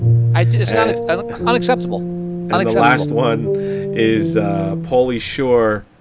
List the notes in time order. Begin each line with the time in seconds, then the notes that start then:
0.00 A#2
0.68 A#3
1.39 F3
2.75 D3
3.43 G3
4.15 E3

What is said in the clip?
I, it's And- not un- unacceptable. And the last one is uh, Pauly Shore